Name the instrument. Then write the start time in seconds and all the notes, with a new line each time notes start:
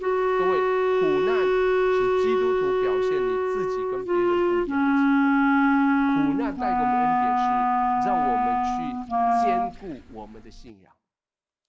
clarinet
0.00 F#4
4.05 F4
4.66 C#4
6.55 B3
9.07 A#3